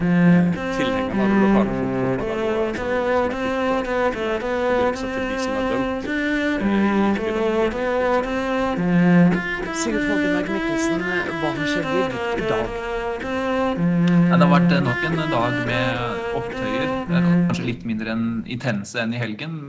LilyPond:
\new Staff \with { instrumentName = "cello" } { \time 4/4 \tempo 4 = 109 f4 c'4 g4 c4 | a4 b4 c'4 b8 a8 | b4 c'2 d'4 | g4 a4 b4 c'4 |
f4 f'8 e'8 d'4 e'4 | f'8 e'8 d'8 c'8 ais8 a8 ais4 | c'4 f2 f'8 e'8 | d'8 c'8 ais4 c'4 f4 | }